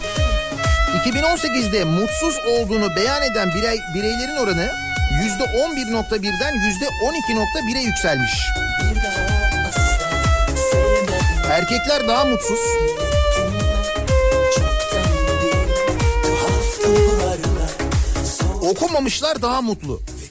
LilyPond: \new Staff \with { instrumentName = "violin" } { \time 4/4 \tempo 4 = 111 dis''4 e''4 fis''8 e''8 dis''4~ | dis''4 e''2 fis''4~ | fis''2.~ fis''8 gis''8~ | gis''8 a''2 g''4 fis''8~ |
fis''8 g''4. f''8 e''4 c''8~ | c''8 a''8 f''4 d''4 ais'4 | d''4 dis''4 c''4 dis''4 | cis''4 c''8 ais'4. gis'4 | }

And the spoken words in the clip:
2018'de mutsuz olduğunu beyan eden birey, bireylerin oranı yüzde 11.1'den yüzde 12.1'e yükselmiş. Erkekler daha mutsuz. Okumamışlar daha mutlu.